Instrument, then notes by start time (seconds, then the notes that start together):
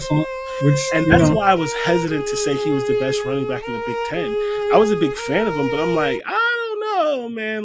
violin
0.00 C5
1.56 A#4
2.08 G#4
3.61 A#4
4.14 G#4
5.16 A#4